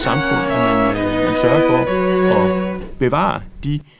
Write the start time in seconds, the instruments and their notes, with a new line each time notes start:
0.00 cello A#3, viola C#4, violin C#5 F#5
0.49 violin E5
0.94 cello B3, viola D#4, violin B4 D#5
1.40 viola E4
1.86 cello F#3, viola F#4, violin C#5